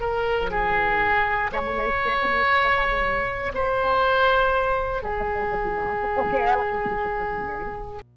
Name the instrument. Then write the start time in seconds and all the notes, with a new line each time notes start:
oboe
0.00 A#4
0.50 G#4
1.52 C#5
3.54 C5
5.02 G#4